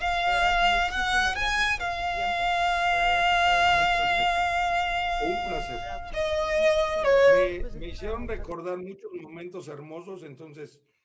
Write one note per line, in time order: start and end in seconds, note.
0.00 0.91 F5
0.91 1.35 F#5
1.35 1.79 G#5
1.79 6.11 F5
6.13 7.04 D#5
7.04 7.49 C#5